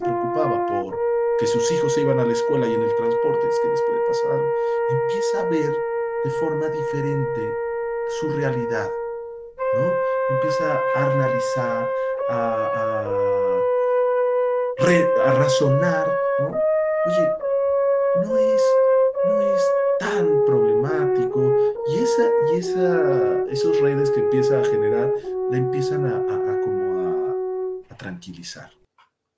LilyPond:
\new Staff \with { instrumentName = "horn" } { \time 4/4 \tempo 4 = 69 f'4 ais'2.~ | ais'1~ | ais'2. c''4~ | c''2 cis''4 b'4~ |
b'4 c''4 cis''4 dis''4 | cis''4 c''4 cis''4 gis'4 | fis'8 gis'8 ais'4 fis'4 gis'4~ | gis'4 fis'2. | }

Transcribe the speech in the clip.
preocupaba por que sus hijos se iban a la escuela y en el transporte, es que les puede pasar algo, empieza a ver de forma diferente su realidad, ¿no? Empieza a analizar, a, a razonar, ¿no? Oye, no es, no es tan problemático y, esa, y esa, redes que empieza a generar la empiezan a, como a, tranquilizar.